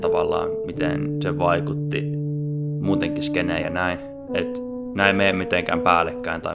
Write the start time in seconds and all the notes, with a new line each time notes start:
0.00 A3
0.74 D3
2.84 D4
3.56 C#4
4.28 B3
5.00 A#3
5.70 B3